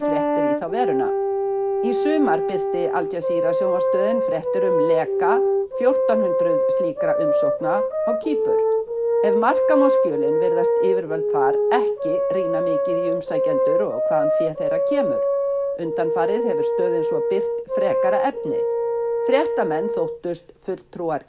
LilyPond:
\new Staff \with { instrumentName = "horn" } { \time 4/4 \tempo 4 = 95 d'4 g'2.~ | g'4 c''2 b'4 | g'4 c''2 d''4 | c''8 dis''8 a'4 ais'4 c''4 |
ais'4. gis'4. cis''4~ | cis''4 c''4 dis''4 cis''4~ | cis''4 ais'2. | c''4 ais'2. | }